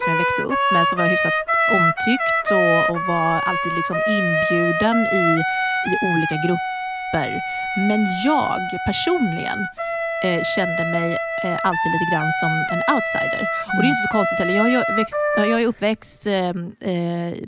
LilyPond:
\new Staff \with { instrumentName = "trumpet" } { \time 4/4 \tempo 4 = 123 b'4 cis''4 dis''4 e''4 | fis''8 e''8 dis''4 cis''2 | dis''2 e''4 fis''4 | gis''4 fis''2.~ |
fis''1 | e''1 | a''4 fis''4 e''2 | fis''4 e''2 d''4 | }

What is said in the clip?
som jag växte upp med så var jag hyfsat omtyckt och, och var alltid liksom inbjuden i, i olika grupper. Men jag personligen eh, kände mig eh, alltid lite grann som en outsider. Mm. Och det är mm. inte så konstigt heller. Jag, jag, växt, jag är uppväxt eh, eh,